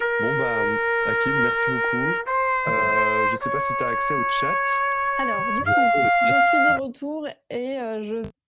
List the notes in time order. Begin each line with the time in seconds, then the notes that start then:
0.00 A#4
2.26 C5
3.41 C#5
5.65 F5